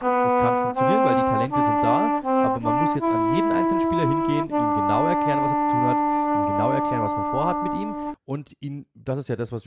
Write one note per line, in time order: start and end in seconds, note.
0.01 0.73 B3
0.73 1.47 C4
1.49 2.21 D4
2.21 2.58 C4
2.60 2.97 D4
2.97 4.45 E4
4.46 8.14 D4